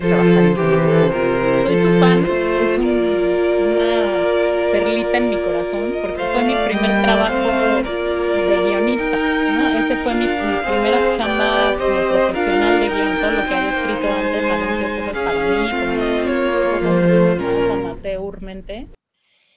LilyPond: <<
  \new Staff \with { instrumentName = "violin" } { \time 4/4 \tempo 4 = 107 c''1~ | c''4 d''2.~ | d''2~ d''8 dis''8 f''4 | g''4 f''4 d''2 |
g''2 f''2 | g''4 dis''4 f''4 g''4~ | g''4 gis''2 f''4~ | f''8 dis''8 cis''4 c''4 ais'4 | }
  \new Staff \with { instrumentName = "violin" } { \time 4/4 a'4 g'8 a'8 ais'4 a'4 | c''4 ais'2.~ | ais'2. c''8 d''8 | dis''8 d''8 c''4 ais'2~ |
ais'2. c''4 | d''4 c''4 ais'2 | c''2. gis'4 | f'1 | }
  \new Staff \with { instrumentName = "viola" } { \time 4/4 f'4 g'4 f'8 e'8 f'4~ | f'1~ | f'1 | ais4 c'4 f'2 |
dis'2 f'8 g'8 gis'4 | g'2 f'4 dis'4~ | dis'2. cis'4 | c'4. ais4 a8 cis'4 | }
  \new Staff \with { instrumentName = "cello" } { \time 4/4 f4 e4 c4 f4 | a4 ais2.~ | ais2. a4 | g4 a4 ais2 |
dis'2 d'4 c'4 | b4 c'4 d'4 dis'8 d'8 | c'8 ais8 gis2 cis'4 | a4 ais4 f4 ais,4 | }
>>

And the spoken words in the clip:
trabajar en televisión? Soy tu fan es una perlita en mi corazón porque fue mi primer trabajo de guionista. ¿no? Ese fue mi, mi, primera chamba como profesional de guion. Todo lo que había escrito antes habían sido cosas para mí, como un poco más amateurmente.